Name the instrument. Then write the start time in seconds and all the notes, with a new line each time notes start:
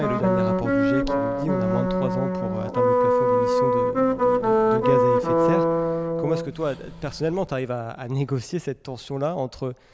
bassoon
0.00 G#3
0.21 F#3
0.62 C#4
1.06 C#3
1.46 F#3
2.73 B3
3.93 C4
4.18 B3
4.41 A3
4.80 B3
5.22 E3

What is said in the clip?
Et le dernier rapport du GIEC qui nous le dit, on a moins de 3 ans pour euh, atteindre le plafond d'émissions de, de- de- gaz à effet de serre. Comment est-ce que toi, personnellement, tu arrives à, négocier cette tension-là entre